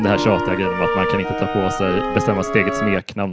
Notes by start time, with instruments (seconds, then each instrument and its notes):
0.00 bassoon D4, clarinet F4, oboe A#4, flute A#5
0.60 bassoon A#3, clarinet A#4, oboe D5
1.20 bassoon D#4, oboe D#5, flute F#5
1.79 bassoon C4, clarinet G#4, flute G#5
2.40 bassoon C#4, oboe C#5, flute E5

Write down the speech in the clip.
det här tjatiga grejen om att man kan inte ta på sig, bestämma sitt eget smeknamn,